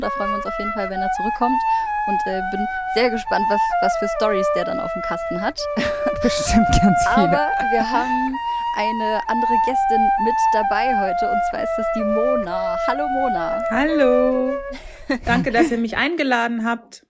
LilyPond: \new Staff \with { instrumentName = "flute" } { \time 4/4 \tempo 4 = 130 cis''4 e''4 fis''8 gis''8 a''4 | gis''4 fis''2 a''4 | f''8 e''8 d''4 e''2 | d''2 f''2 |
g''4 a''4 ais''2 | a''4 g''4 a''4 g''4 | f''4 e''4 d''4 e''4 | fis''4 e''4 d''4 cis''4 | }